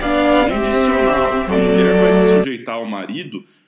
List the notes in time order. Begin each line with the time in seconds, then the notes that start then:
0.00 B3 D4 D5 F5
0.47 C4 E5
0.54 G4
1.46 F#3 A4 D5
1.97 A3